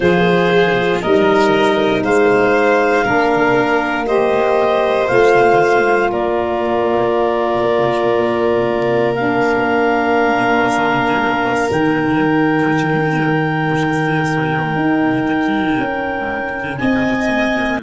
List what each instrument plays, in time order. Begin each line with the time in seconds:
0.00 tuba F3, saxophone F4, violin G#4, clarinet C5
1.01 tuba G3, saxophone D#4, violin A#4, clarinet D#5
2.03 tuba G#3, violin C5, clarinet F5
3.04 tuba A#3, saxophone D4, violin A#4
4.06 saxophone G4, violin C5, clarinet D#5
5.07 tuba A3, saxophone F4, clarinet F5
6.10 tuba A#3, violin A#4, clarinet D5
9.14 saxophone D4, clarinet F5
11.70 tuba D#3, saxophone D#4, clarinet G5
14.75 tuba D#4
15.78 tuba C#4
16.77 tuba C4, violin D#5, clarinet G#5